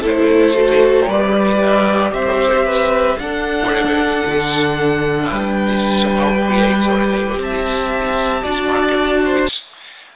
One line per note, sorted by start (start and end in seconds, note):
0.00 1.07 A3
0.00 0.54 E4
0.00 1.05 A4
0.06 1.09 C5
0.54 1.06 F#4
1.07 2.12 G3
1.07 3.20 G4
1.07 2.12 B4
1.07 2.13 D5
2.12 3.17 C4
2.12 2.65 C5
2.12 3.18 E5
2.65 3.18 B4
3.18 4.24 D4
3.18 6.35 D4
3.18 5.29 A4
3.18 5.29 F#5
4.25 5.31 D3
5.29 7.37 G3
5.29 7.39 B4
5.29 7.39 G5
6.35 8.43 G4
7.37 8.42 C4
7.37 9.49 A5
7.43 8.42 E5
8.42 9.49 D4
8.42 9.48 F#4
8.42 9.21 D5
9.24 9.49 C5